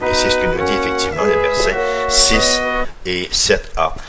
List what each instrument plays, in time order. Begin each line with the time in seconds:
0.00 tuba B3, trombone D#4, horn F#4, trumpet B4
0.57 tuba A#3, trombone C#4, trumpet F#5
1.12 trombone G#4, horn B4, trumpet E5
1.19 tuba G#3
1.71 tuba A#3, trombone F#4, horn C#5
2.31 tuba B3, trumpet D#5
2.61 horn B4